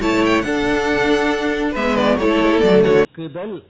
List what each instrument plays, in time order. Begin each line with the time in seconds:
0.00 cello A3, viola E4, violin C#5 A5
0.25 violin G5
0.41 cello D4, viola D4, violin A4 F#5
1.71 cello G#3, viola B3, violin B4 E5
1.96 violin D5
2.17 cello A3, viola E4, violin A4 C#5
2.60 cello F#3, viola A3, violin D5
2.84 cello D3, violin F#4 C#5